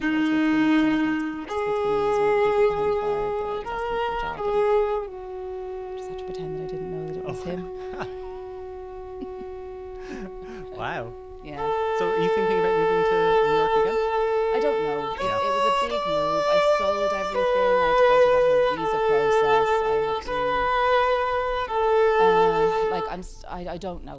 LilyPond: \new Staff \with { instrumentName = "violin" } { \time 4/4 \tempo 4 = 83 dis'2 gis'2~ | gis'4 ais'4 gis'4 fis'4~ | fis'1~ | fis'1 |
a'1~ | a'4 cis''4 d''2 | b'2 a'2 | b'2 a'2 | }